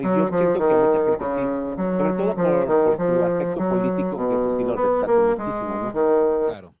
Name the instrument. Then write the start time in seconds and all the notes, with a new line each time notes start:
bassoon
0.03 F#3
0.31 F3
0.58 D#3
1.18 C#3
1.76 F#3
2.36 F3
2.67 D#3
2.97 F3
3.58 F#3
4.15 B2
4.75 B3
5.06 A#3
5.37 G#3
5.93 D#3